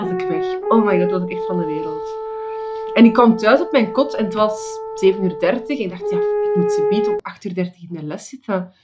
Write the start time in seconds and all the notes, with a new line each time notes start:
0.02 F#4
0.62 G#4
1.20 A4
5.99 G#4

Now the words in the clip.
was ik weg. Oh my god, was ik echt van de wereld. En ik kwam thuis op mijn kot en het was 7 uur 30 en ik dacht, ja, ik moet ze bieden om 8 uur 30 in de les zitten.